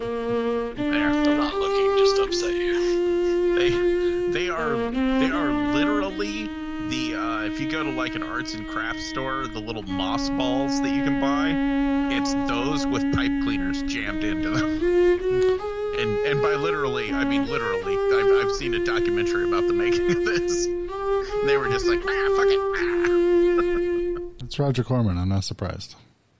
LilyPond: \new Staff \with { instrumentName = "viola" } { \time 4/4 \tempo 4 = 79 ais4 d'4 g'4 f'4~ | f'2 ais8 c'8 d'4 | dis'1~ | dis'4 cis'2.~ |
cis'2~ cis'8 dis'4 f'8 | fis'8 gis'2 cis'8 ais'8 g'8~ | g'8 f'2. g'8 | gis'8 g'16 f'16 g'4 f'2 | }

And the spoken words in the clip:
there. I'm not looking just to upset you. They they are they are literally the uh, if you go to like an arts and crafts store, the little moss balls that you can buy, it's those with pipe cleaners jammed into them. And and by literally, I mean literally. I've I've seen a documentary about the making of this. And they were just like, ah, fuck it. Ah. It's Roger Corman. I'm not surprised.